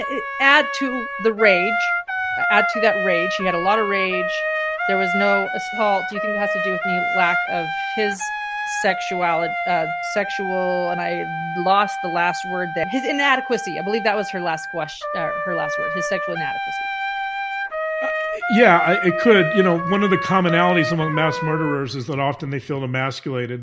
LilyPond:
\new Staff \with { instrumentName = "trumpet" } { \time 4/4 \tempo 4 = 88 cis''2 f''4 fis''8 f''8 | dis''4 cis''4 dis''4 f''4 | fis''4 dis''4 f''4 g''4 | gis''4 f''2 g''4~ |
g''1~ | g''2 d''2 | g''2 dis''4 f''4 | dis''4 cis''4 dis''8. cis''16 b'4 | }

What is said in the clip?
add to the rage, add to that rage. He had a lot of rage. There was no assault. Do you think that has to do with any lack of his sexuality, uh, sexual? And I lost the last word there. His inadequacy. I believe that was her last question. Uh, her last word. His sexual inadequacy. Uh, yeah, I, it could. You know, one of the commonalities among mass murderers is that often they feel emasculated.